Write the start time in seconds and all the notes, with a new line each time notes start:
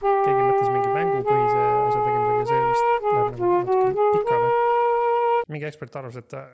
0.01 G4
1.23 G#4
2.44 A#4
2.99 G#4
3.37 F4
3.64 F#4
3.93 G#4
4.23 A#4